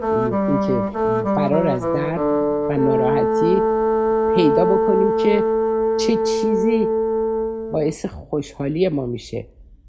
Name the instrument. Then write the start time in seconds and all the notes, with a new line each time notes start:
bassoon
0.00 A3
0.29 G3
0.93 A3
1.23 G3
1.50 F#3
1.79 E3
2.14 D3
2.74 A3